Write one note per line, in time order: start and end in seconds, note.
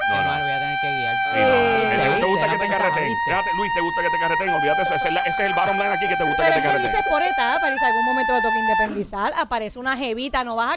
0.00 2.20 G5
2.20 4.42 A#5
4.45 7.76 G5
7.76 8.87 A5